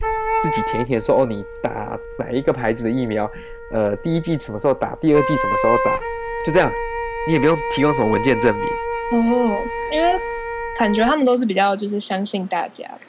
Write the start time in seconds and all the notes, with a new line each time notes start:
0.01 A4
0.86 A#4
5.13 C5
6.00 A#4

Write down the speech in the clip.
自己填一填说哦，你打哪一个牌子的疫苗，呃，第一季什么时候打，第二季什么时候打，就这样，你也不用提供什么文件证明。哦，因为感觉他们都是比较就是相信大家，